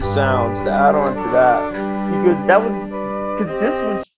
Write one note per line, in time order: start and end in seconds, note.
0.00 0.58 G2
0.00 3.46 D4
0.00 1.13 G4
0.00 0.87 B4
0.62 1.18 G3
0.88 1.15 C5
1.13 1.73 F#3
1.13 1.71 A4
1.13 1.72 D5
1.72 3.45 G3
1.72 2.88 G4
1.72 2.87 B4
2.89 3.46 B4
2.89 3.45 D5
3.45 4.02 C4
3.45 4.03 C4
3.45 4.03 G4
3.45 4.03 D#5